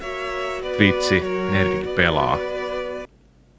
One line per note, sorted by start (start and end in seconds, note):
0.00 0.62 A#3
0.00 3.05 F#4
0.00 0.62 C#5
0.00 0.61 E5
0.62 1.20 B3
0.62 1.23 B4
0.62 1.21 D5
1.20 1.82 F#3
1.20 1.84 A#4
1.20 1.83 C#5
1.83 3.05 B3
1.83 3.05 B4
1.83 3.05 D5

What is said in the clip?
Twitchi, Nerdikin pelaa.